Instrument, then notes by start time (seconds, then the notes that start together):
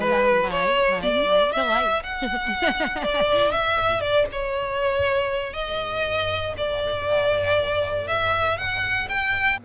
violin
0.00 B4
0.50 C#5
1.02 D5
1.52 E5
2.03 F#5
3.03 D5
3.51 E5
4.00 D5
4.31 C#5
5.53 D#5
6.57 D5
8.07 E5
8.57 F#5
9.08 G5